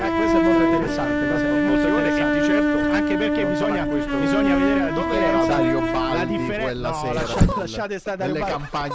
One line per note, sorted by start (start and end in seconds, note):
0.00 0.81 E4
0.86 4.07 D4
4.07 4.87 C#4
4.87 6.49 E4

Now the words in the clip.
Ah, questo è molto interessante, in questo è molto interessante. E di certo anche perché bisogna, questo- bisogna vedere la Dove differenza. era Dario Baldi la differen- quella no, sera lascia- del- lasciate stare Dario Baldi.